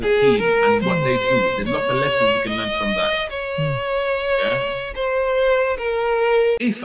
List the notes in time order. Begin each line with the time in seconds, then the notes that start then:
0.02 G#4
0.38 A#4
0.80 C5
1.65 C#5
2.47 D#5
3.29 C#5
4.95 C5
5.77 A#4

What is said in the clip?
a team and what they do. There's a lot of lessons you can learn from that. Mm. Yeah. If